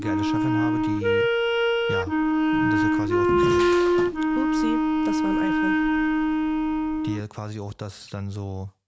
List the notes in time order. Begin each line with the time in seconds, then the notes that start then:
0.00 D#4
1.01 A#4
2.06 D#4
3.08 F4
4.11 D#4